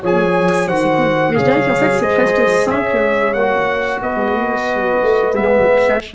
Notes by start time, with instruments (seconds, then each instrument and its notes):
0.00 tuba F3, trombone G#4, horn C#5, trumpet G#5
0.67 tuba D#3, trombone F#4, horn C5, trumpet F#5
1.34 tuba C#3, trombone G#4, horn C#5, trumpet F5
2.01 tuba G#3, horn C5, trumpet D#5
2.70 tuba C#4, horn C#5, trumpet E5
3.33 tuba A#3, trombone F#4, trumpet F#5
4.02 tuba B3, horn B4, trumpet D#5
5.02 tuba A3
5.34 tuba G#3, trombone B3, trumpet E5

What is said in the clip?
Mm. donc c'est cool. Mais je dirais qu'en fait c'est presque sain qu'on ait eu ce, cet énorme clash